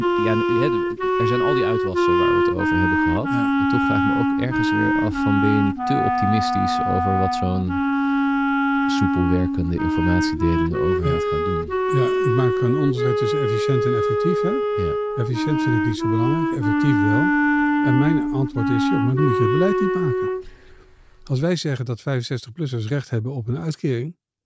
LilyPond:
\new Staff \with { instrumentName = "clarinet" } { \time 4/4 \tempo 4 = 94 f'4. fis'4. f'4 | dis'4 cis'2 dis'4 | cis'4 b2. | cis'2.~ cis'16 dis'8.~ |
dis'16 e'8 fis'8 gis'4 fis'4.~ fis'16~ | fis'16 gis'2.~ gis'8. | dis'4 e'4 d'2~ | d'4 cis'4 fis'2 | }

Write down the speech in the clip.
ja er zijn al die uitwassen waar we het over hebben gehad. En toch vraag ik me ook ergens weer af van ben je niet te optimistisch over wat zo'n soepel werkende informatiedelende overheid gaat doen. Ja, ik maak een onderscheid tussen efficiënt en effectief. Hè? Ja. Efficiënt vind ik niet zo belangrijk, effectief wel. En mijn antwoord is, joh, maar dan moet je het beleid niet maken. Als wij zeggen dat 65-plussers recht hebben op een uitkering,